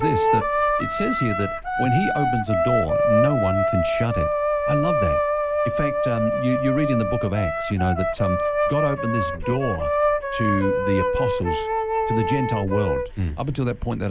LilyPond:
\new Staff \with { instrumentName = "flute" } { \time 4/4 \tempo 4 = 147 a'4 d''4 e''2 | fis''2 e''4 d''4 | e''2 d''2~ | d''1~ |
d''2 e''4 fis''8 e''8 | d''2 cis''4 b'8 cis''8 | d''4 cis''4 b'2 | a'2. b'4 | }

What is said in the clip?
this that it says here that when He opens a door, no one can shut it. I love that. In fact, um, you, you read in the book of Acts, you know, that um, God opened this door to the apostles to the Gentile world. Mm. Up until that point, they'd